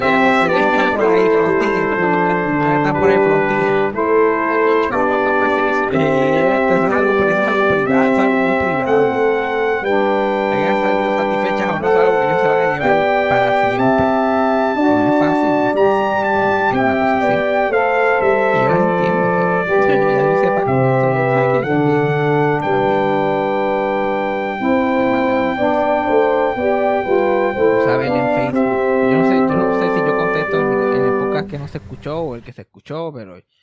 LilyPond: <<
  \new Staff \with { instrumentName = "trumpet" } { \time 4/4 \tempo 4 = 61 e''8 d''8 c''2 b'4 | c''4 d''4 e''4 d''4 | e''4 fis''4 g''2 | fis''4 g''4 a''2 |
ais''8 a''8 g''4 f''8 e''8 d''4~ | d''4 e''4 fis''4 g''4~ | g''1~ | g''8 f''8 e''4 d''2 | }
  \new Staff \with { instrumentName = "horn" } { \time 4/4 g'4 a'2 g'4 | a'4 g'2.~ | g'4 a'4 b'2 | c''4 d''4 e''4 d''4~ |
d''4 e''8 d''8 c''2 | b'4 c''8 b'8 a'4 b'4~ | b'4 c''4 d''8 c''8 d''8 b'8 | c''8 d''8 g'4 a'4 g'4 | }
  \new Staff \with { instrumentName = "saxophone" } { \time 4/4 c'8 d'8 e'4 d'2 | e'4 d'4 c'4 g4 | c'2 d'2 | a'4 g'2 fis'4 |
g'2 a'2 | g'2 d'2~ | d'4 e'4 d'4 g'8 f'8 | e'8 d'8 c'2 b4 | }
  \new Staff \with { instrumentName = "tuba" } { \time 4/4 c'8 b8 a8 g8 f8 d8 g4 | a4 b4 c'4 b4 | c'4 a4 g2 | a4 b4 c'4 d'4 |
g4 c'8 b8 a8 g8 f4 | g4 c4 d4 g4~ | g4 c'4 b8 a8 b8 g8 | a8 b8 c'4 fis4 g4 | }
>>